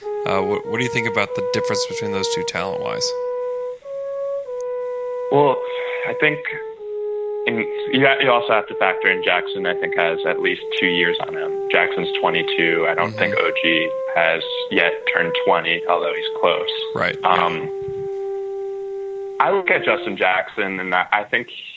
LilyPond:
\new Staff \with { instrumentName = "horn" } { \time 4/4 \tempo 4 = 95 gis'4 ais'4 b'4 ais'4 | b'2 cis''4 b'4~ | b'2~ b'16 a'8 gis'4~ gis'16~ | gis'4.~ gis'16 a'4 g'4~ g'16~ |
g'8. a'4 g'2~ g'16~ | g'8. c''2 b'8 a'8 b'16~ | b'8. a'2~ a'16 g'4~ | g'2. f'4 | }